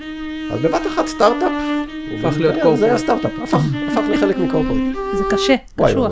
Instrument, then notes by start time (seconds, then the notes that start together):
viola
0.00 D#4
1.26 D4
1.87 D#4
3.72 D4
4.32 C4
4.93 G4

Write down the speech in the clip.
אז בבת אחת סטארט-אפ. הפך להיות זה corporate. היה סטארט-אפ, הפך, הפך לחלק מ-corporate. זה קשה, וואי קשוח.